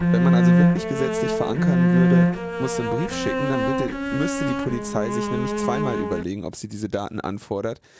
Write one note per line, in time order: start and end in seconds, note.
0.00 0.76 F3
0.76 1.54 A3
1.57 2.33 F3
2.33 3.10 A#3
3.10 3.87 C4
3.91 4.67 C#4
4.67 6.23 G#3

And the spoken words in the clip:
Wenn man also wirklich gesetzlich verankern würde, muss einen Brief schicken, dann würde, müsste die Polizei sich nämlich zweimal überlegen, ob sie diese Daten anfordert,